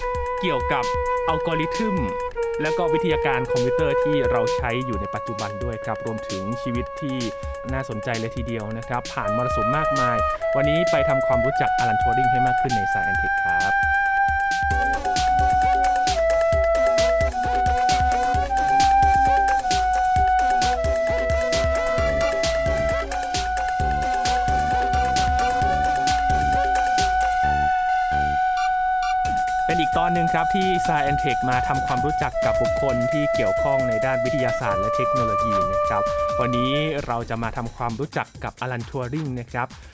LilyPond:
\new Staff \with { instrumentName = "flute" } { \time 4/4 \tempo 4 = 52 b'2 ais'4 b'4 | cis''1 | dis''4 e''4 fis''4 g''4~ | g''4 fis''4 e''4 fis''4 |
g''4 fis''4 e''2 | fis''1~ | fis''1 | e''2 d''2 | }